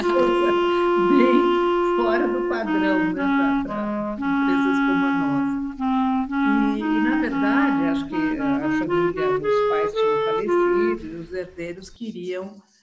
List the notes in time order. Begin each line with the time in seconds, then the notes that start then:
0.00 F4
2.62 D#4
3.14 C#4
3.65 G#3
4.17 C#4
5.77 C4
6.27 C#4
6.77 D#4
7.27 C#4
8.09 D#4
8.35 C#4
8.58 D#4
8.86 F4
9.13 F#4
9.40 G#4
9.92 A4
10.44 F4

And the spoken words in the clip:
bem fora do padrão né, para empresas como a nossa. E, e, na verdade, acho que a família, os pais tinham falecido e os herdeiros queriam